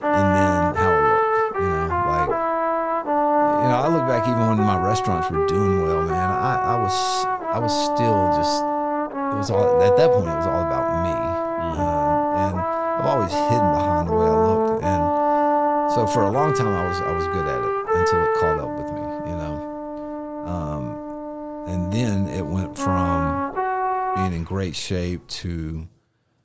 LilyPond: \new Staff \with { instrumentName = "trombone" } { \time 4/4 \tempo 4 = 79 d'4 a'4 g'8 f'8 e'4 | d'4 e'4 fis'4 g'4 | fis'4.~ fis'16 e'16 d'2 | cis'8 b4 e'2 d'8~ |
d'8 e'4 d'4 a4 d'8~ | d'4. g'2 a'8~ | a'8 d'2.~ d'8~ | d'2 cis'4 fis'4 | }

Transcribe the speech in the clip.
and then how I looked, you know, like you know, I look back even when my restaurants were doing well, man. I, I was I was still just it was all at that point it was all about me, uh, and I've always hidden behind the way I looked, and so for a long time I was I was good at it until it caught up with me, you know, um, and then it went from being in great shape to